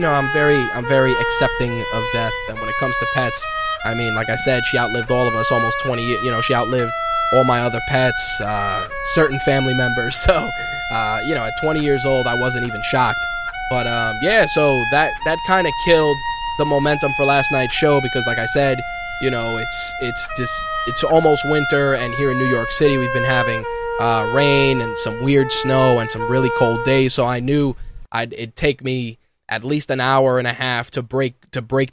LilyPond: \new Staff \with { instrumentName = "oboe" } { \time 4/4 \tempo 4 = 71 gis'4 ais'4 b'4 cis''4 | dis''8 f''8 fis''4 cis''4 dis''4 | e''4 fis''4 dis''8 cis''8 fis''4 | f''2 fis''4 f''4 |
fis''4 gis''4 ais''2 | gis''4 fis''4 f''2 | dis''4 f''4 cis''4 c''4 | ais'2 a'4 ais'4 | }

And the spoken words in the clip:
know i'm very i'm very accepting of death and when it comes to pets I mean, like I said, she outlived all of us almost 20 years. You know, she outlived all my other pets, uh, certain family members. So, uh, you know, at 20 years old, I wasn't even shocked. But um, yeah, so that that kind of killed the momentum for last night's show because, like I said, you know, it's it's just it's almost winter, and here in New York City, we've been having uh, rain and some weird snow and some really cold days. So I knew I'd it'd take me at least an hour and a half to break to break